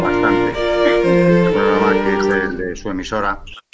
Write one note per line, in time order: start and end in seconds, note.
0.00 0.52 A#2
0.00 0.52 D4
0.00 0.50 F4
0.00 0.53 A#4
0.52 1.03 A#3
0.52 1.43 F4
0.52 1.27 A#4
0.52 1.01 D5
1.01 1.52 F3
1.01 1.51 C5
1.28 2.02 A4
1.44 1.51 D#4
1.51 2.51 G3
1.51 2.50 D4
1.51 2.50 A#4
2.04 2.54 G4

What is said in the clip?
Bastante. Este programa que es el de su emisora,